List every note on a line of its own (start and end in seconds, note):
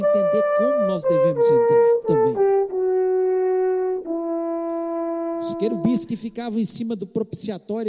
0.00 1.01 D5
1.03 1.35 C5
1.35 2.03 A#4
2.04 2.35 A4
2.35 2.69 G4
2.69 4.04 F#4
4.05 6.07 E4